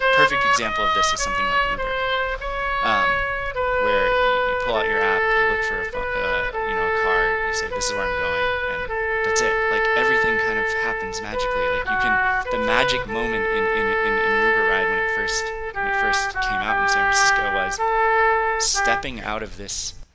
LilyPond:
\new Staff \with { instrumentName = "oboe" } { \time 4/4 \tempo 4 = 101 c''8 cis''8 dis''4 cis''4 c''4 | cis''2 b'2 | a'2 b'4 a'4~ | a'4 b'2 a'4~ |
a'2. b'4 | fis'4 b'4 a'2~ | a'2~ a'8 g'4 fis'8 | g'2 a'4. g'8 | }